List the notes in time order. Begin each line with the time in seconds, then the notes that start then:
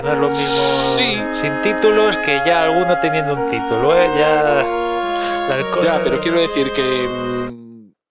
0.00 A#3 C#4 A#4 F#5
1.12 C4 D#4 G#4 D#5
2.23 C#4 F5
3.33 A#3 A#4 F#5
3.88 D#4 C5
4.43 F4 C#5 F5
5.02 G#3
5.56 F#3 A#4 D#5
6.13 C5
6.39 G#3 G#4
6.95 F#4